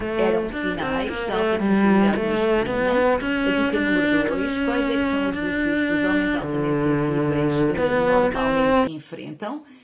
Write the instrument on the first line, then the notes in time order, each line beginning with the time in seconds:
cello
0.00 A3
0.52 D4
0.80 C4
1.08 A#3
1.32 A3
1.59 G3
2.15 A3
2.66 B3
3.20 C#4
3.73 D4
4.28 C#4
5.33 D4
6.41 D3
7.77 B3
8.34 C4